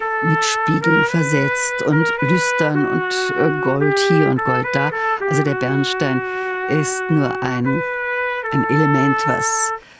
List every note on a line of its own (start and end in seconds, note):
0.00 0.81 A4
0.81 1.08 A#4
1.08 1.90 B4
1.91 2.18 A#4
2.18 2.72 B4
2.74 3.80 F#4
3.80 4.34 G4
4.36 4.63 A4
4.63 4.90 B4
4.91 5.18 A4
5.20 5.45 G4
5.45 7.63 F#4
7.64 8.43 B4
8.43 9.79 A4